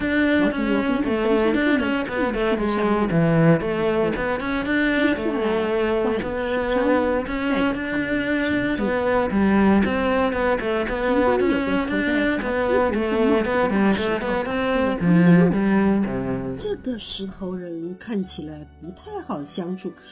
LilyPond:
\new Staff \with { instrumentName = "cello" } { \time 4/4 \tempo 4 = 116 d'4 cis'4 a4 d'8 cis'8 | b8 a8 gis4 e4 a4 | b8 cis'8 d'4 a2 | b2 cis'4 d'4~ |
d'4 b4 g4 c'4 | b8 a8 b4 cis'4 d'4 | b4 a4 b8 g8 a8 b8 | c'4 f4 g4 c4 | }